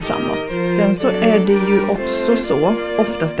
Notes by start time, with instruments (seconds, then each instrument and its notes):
0.00 cello D#3, viola G4, violin A#4 D#5
0.47 cello F3, viola F4, violin C5
0.97 cello F#3, viola D4, violin A4 D5
1.46 cello G3, violin G4 A#4
1.93 cello A3, viola C4, violin F4 C5
2.43 cello A#3, viola A#3, violin D5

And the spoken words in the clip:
framåt. Sen så är det ju också så, oftast